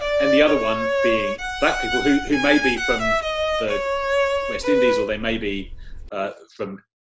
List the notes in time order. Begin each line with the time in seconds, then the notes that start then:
0.00 D5
0.45 C#5
1.38 F#5
2.32 G#5
2.77 F#5
2.99 E5
3.21 D#5
3.68 C#5
4.63 B4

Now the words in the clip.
And the other one being black people who, who may be from the West Indies or they may be uh, from